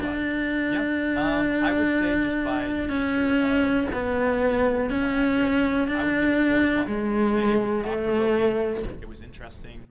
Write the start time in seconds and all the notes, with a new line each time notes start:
0.00 D4
2.89 C#4
3.93 B3
4.90 C#4
5.87 D4
6.86 G#3
7.85 A3